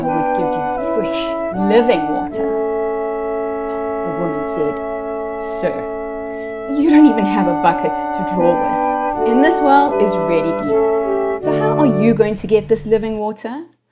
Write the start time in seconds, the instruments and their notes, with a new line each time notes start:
0.00 tuba B3, saxophone D4 B4, flute G5
0.39 flute F#5
0.77 tuba C#4, saxophone E4, flute E5
1.17 saxophone A4
1.53 saxophone D4, tuba D4, flute F#5
2.29 tuba A3, saxophone C#4, flute E5
6.84 saxophone D4, tuba D4, flute F#5
7.63 tuba C#4
8.37 tuba B3, saxophone B4, flute G5
9.14 tuba A3, saxophone F#4, flute F#5
9.88 tuba G3, saxophone B4, flute E5
10.66 tuba A3, saxophone C#4 A4
11.02 saxophone G4
11.38 tuba D3, saxophone A3 F#4, flute D5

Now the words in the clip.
would give you fresh, living water. Well, the woman said, Sir, you don't even have a bucket to draw with, and this well is really deep. So, how are you going to get this living water?